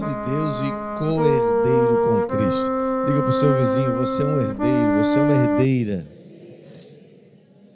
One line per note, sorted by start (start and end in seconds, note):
0.00 1.13 G#3
1.16 2.27 A#3
2.27 4.54 C4
4.58 5.65 D4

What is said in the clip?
de Deus e co-herdeiro com Cristo. Diga para o seu vizinho: você é um herdeiro, você é uma herdeira.